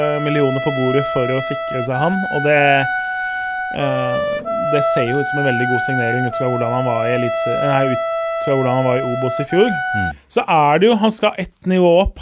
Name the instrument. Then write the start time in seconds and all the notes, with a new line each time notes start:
clarinet
0.00 E5
1.91 F#5
3.78 D5
4.44 E5
5.05 F#5
6.30 E5
9.49 F#5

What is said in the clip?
millioner på bordet for å sikre seg han, og det det ser jo ut som en veldig god signering ut fra hvordan han var i elitse... Nei, ut fra hvordan han var i Obos i fjor. Så er det jo Han skal ett nivå opp.